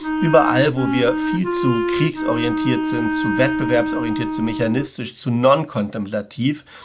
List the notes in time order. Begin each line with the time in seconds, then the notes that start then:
0.00 D#4
0.72 C#4
1.03 D#4
1.42 F4
2.12 D#4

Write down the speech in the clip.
überall, wo wir viel zu kriegsorientiert sind, zu wettbewerbsorientiert, zu mechanistisch, zu non-kontemplativ.